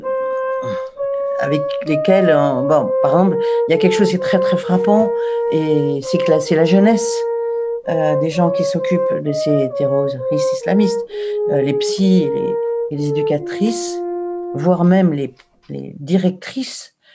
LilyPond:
\new Staff \with { instrumentName = "horn" } { \time 4/4 \tempo 4 = 130 c''2 cis''2 | dis''4. cis''8 c''4 ais'4 | a'4 c''4 ais'2~ | ais'4 c''4 ais'2~ |
ais'4 c''4 cis''4 c''4 | dis''4 cis''4 c''4 ais'4 | gis'2 ais'2 | a'4 f'2. | }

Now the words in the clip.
avec lesquels, bon, par exemple, il y a quelque chose qui est très très frappant, et c'est que c'est la jeunesse des gens qui s'occupent de ces terroristes islamistes, les psys, les, et les éducatrices, voire même les, directrices